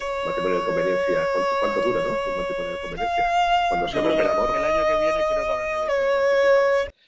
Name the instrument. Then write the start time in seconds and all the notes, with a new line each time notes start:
violin
0.00 C#5
2.96 F5
3.93 D#5
5.88 C#5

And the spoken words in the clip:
Matrimonio de conveniencia. ¿Cuánto, cuánto dura, no? Un matrimonio de conveniencia. Cuando se Yo creo que el amor. el año que viene creo que habrán elecciones anticipadas.